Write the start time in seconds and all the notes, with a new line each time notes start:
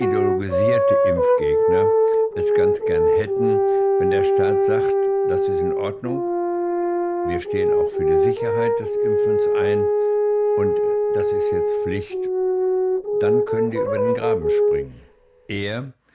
0.00 F#4
0.48 C#5
1.16 B4
1.38 A4
2.31 G#4
2.79 A4
3.26 G4
6.04 F4
7.44 G#4
7.92 G4
8.36 A#4
8.82 G#4
12.10 F#4
13.04 G#4
13.47 A4
13.74 B4
13.85 C#5
13.96 B4
14.20 A4
14.40 G#4